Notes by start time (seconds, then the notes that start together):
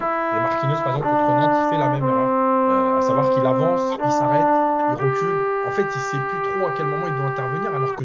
0.00 E4
1.03 D4
1.99 C4
3.98 D4
4.98 G4